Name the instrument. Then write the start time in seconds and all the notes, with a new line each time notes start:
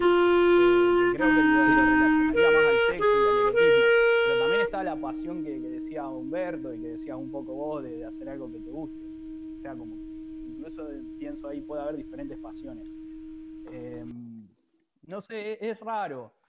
clarinet
0.00 F4
1.18 D#4
2.33 A#4
2.98 G#4
3.52 A#4
4.68 D#4